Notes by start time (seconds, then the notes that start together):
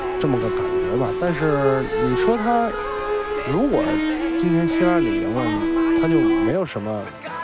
0.00 F#4
1.38 G#4
1.88 A4
2.10 F#4
2.34 G#4
3.72 D#4
4.19 E4
5.36 D#4
5.59 E4